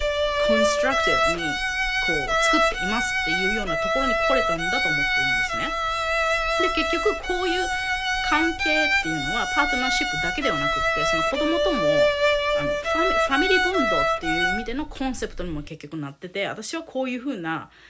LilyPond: \new Staff \with { instrumentName = "violin" } { \time 4/4 \tempo 4 = 131 d''2 e''4 fis''4~ | fis''4 e''4 fis''2 | e''2 fis''2 | e''2.~ e''8. fis''16~ |
fis''2~ fis''8. g''4 fis''16~ | fis''2~ fis''8. e''4~ e''16~ | e''8. d''2.~ d''16 | e''4 fis''4 e''4 fis''4 | }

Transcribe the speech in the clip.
コンストラクティブにこう作っていますっていうようなところに来れたんだと思っているんですね。で結局こういう関係っていうのはパートナーシップだけではなくってその子供ともあのファミリーボンドっていう意味でのコンセプトにも結局なってて私はこういう風な